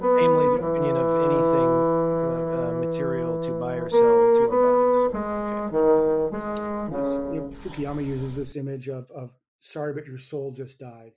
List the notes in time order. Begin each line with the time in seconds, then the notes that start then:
0.00 B3
0.59 E3
3.91 A#3
4.49 B3
5.12 G#3
5.70 D#3
6.31 G#3
6.89 C#3